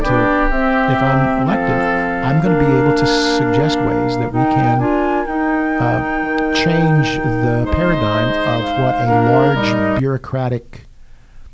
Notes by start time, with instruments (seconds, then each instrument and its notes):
0.00 bassoon B3, clarinet D4, oboe G4, flute D5
0.50 bassoon C4, clarinet C4, flute E5
0.99 bassoon C3
1.46 bassoon F3, oboe A4, flute F5
2.42 bassoon A#3, clarinet D4, oboe A#4
4.29 clarinet D#4, bassoon D#4, flute G5
4.78 bassoon D4, clarinet F4, flute G#5
5.25 clarinet D#4, bassoon D#4, flute G5
6.22 bassoon D#3
7.64 bassoon G#3, oboe C5, flute D#5
8.60 flute F5
9.05 bassoon A#3, clarinet D4, oboe A#4
9.53 bassoon G3, clarinet D#4, flute D#5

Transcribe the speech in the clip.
to, if I'm elected, I'm going to be able to suggest ways that we can uh, change the paradigm of what a large bureaucratic